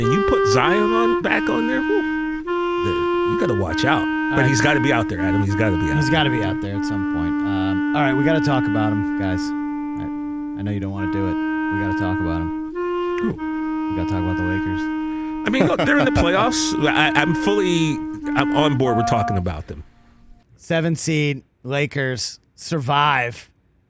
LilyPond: \new Staff \with { instrumentName = "clarinet" } { \time 4/4 \tempo 4 = 99 g'4 f'4 dis'2 | f'2 dis'2~ | dis'8 d'8 dis'2 d'4~ | d'1~ |
d'2 dis'2~ | dis'4 f'4 dis'2~ | dis'2 d'4 dis'4~ | dis'2 d'4 ais4 | }